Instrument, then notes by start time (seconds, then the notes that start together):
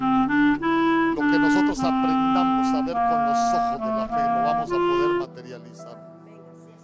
clarinet
0.00 C4
0.27 D4
0.59 E4
1.16 D4
1.75 C4
2.91 A#3
3.78 A3
4.08 A#3
4.67 F4